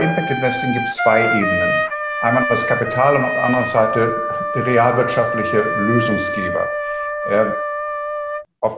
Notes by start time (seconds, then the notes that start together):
0.00 G5
0.97 F5
1.41 D#5
1.90 D5
2.83 D#5
3.75 D5